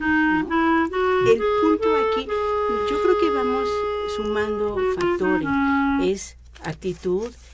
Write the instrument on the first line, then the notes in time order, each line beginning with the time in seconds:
clarinet
0.00 D#4
0.47 E4
0.89 F#4
1.36 G#4
1.78 A4
2.26 G#4
4.74 F#4
4.96 F4
5.19 D#4
5.41 C#4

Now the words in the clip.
¿no? El punto aquí, yo creo que vamos sumando factores, es actitud,